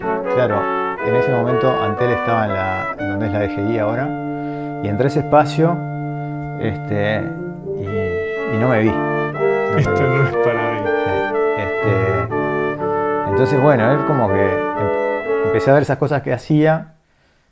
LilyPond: <<
  \new Staff \with { instrumentName = "trumpet" } { \time 4/4 \tempo 4 = 122 fis'8 gis'8 a'4 b'4 cis''4 | d''4 e''4 fis''8 f''4.~ | f''1~ | f''1 |
e''2 d''4 e''4 | f''4 d''4 g''4 e''4~ | e''4 d''4 a'4 b'4 | a'4 d''4 e''2 | }
  \new Staff \with { instrumentName = "horn" } { \time 4/4 cis'4 fis'4 e'2 | b'4 a'2.~ | a'1~ | a'1~ |
a'4. g'8 f'4 g'4 | f'2 ais'4 a'4~ | a'8 g'8 fis'4 a'4 g'4 | e'4 a'4 b'4 a'4 | }
  \new Staff \with { instrumentName = "trombone" } { \time 4/4 a8 b8 cis'4 b4 fis'4~ | fis'4 e'4 d'2~ | d'1~ | d'1~ |
d'4 cis'4 a4 ais4 | c'4 ais8 d'2~ d'8 | cis'4 a4 d'2 | cis'4 d'2 cis'4 | }
  \new Staff \with { instrumentName = "tuba" } { \time 4/4 fis2 gis4 a4 | b4 cis'4 d'2 | d1~ | d2~ d8 e8 f8 g8 |
a2 d4 g4 | a4 ais4 a8 g8 a4 | a,4 d4 fis4 g4~ | g4 fis4 gis4 a4 | }
>>